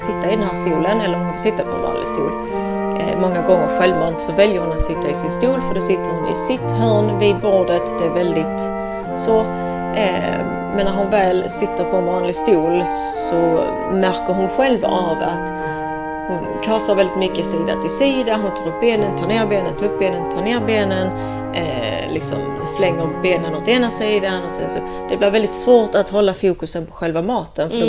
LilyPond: <<
  \new Staff \with { instrumentName = "flute" } { \time 4/4 \tempo 4 = 73 c''2 d''4 dis''4 | f''4 d''4 c''2 | ais'4 d''4 e''4 f''4~ | f''2. g''4 |
f''8 dis''8 f''4 g''2 | c''4 cis''4 c''4 ais'4~ | ais'4 gis'2 cis''4~ | cis''4 ais'2. | }
  \new Staff \with { instrumentName = "flute" } { \time 4/4 a'2 ais'2 | c''4 ais'2 a'4 | f'4 ais'2 a'4~ | a'2 ais'2 |
a'4 ais'2. | gis'4 ais'4 gis'2 | g'4 dis'2 gis'4~ | gis'4 fis'2. | }
  \new Staff \with { instrumentName = "saxophone" } { \time 4/4 f'2. g'4 | c'4 d'8 dis'8 f'8 c'8 f'8 dis'8 | d'4 f'4 g'4 c'4~ | c'2 d'4 dis'8 d'8 |
dis'4 d'4 dis'2~ | dis'2. f'4 | dis'8 cis'8 c'2 cis'4~ | cis'1 | }
  \new Staff \with { instrumentName = "double bass" } { \time 4/4 f2 ais8 a8 g4 | a4 ais4 f2 | ais,4 ais8 a8 g4 f4~ | f2 ais4 dis'8 d'8 |
c'4 ais8 gis8 g8 f8 dis4 | gis4 g4 gis4 cis4 | dis4 gis,2 cis8 dis16 cis16 | f4 fis2. | }
>>